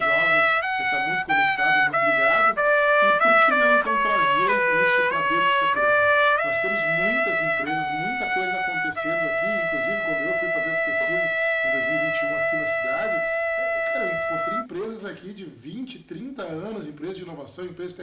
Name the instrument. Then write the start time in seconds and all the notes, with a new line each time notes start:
trumpet
0.00 E5
0.62 F#5
1.28 G5
1.57 F#5
1.92 E5
2.56 D5
3.19 E5
3.50 D5
3.85 C#5
4.48 B4
5.11 C#5
5.75 D5
6.37 E5
7.65 F#5
8.95 E5